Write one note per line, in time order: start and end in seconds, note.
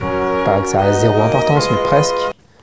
0.00 0.78 F#3
0.00 0.78 C#4
0.00 1.56 F#4
0.00 0.78 A#4
0.78 1.17 B3
0.78 1.54 D#4
0.78 2.32 D#5
1.17 1.56 A#3
1.54 2.32 G#3
1.54 2.32 F4
1.54 2.32 B4